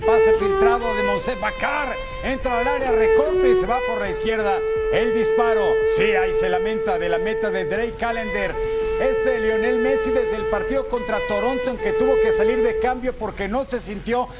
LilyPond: \new Staff \with { instrumentName = "viola" } { \time 4/4 \tempo 4 = 148 a'4 g'4 b'4 c''4~ | c''2 b'4 a'4 | fis'4 b'4 a'2~ | a'1~ |
a'1 | b'4 a'2.~ | a'2. b'4~ | b'4 a'2. | }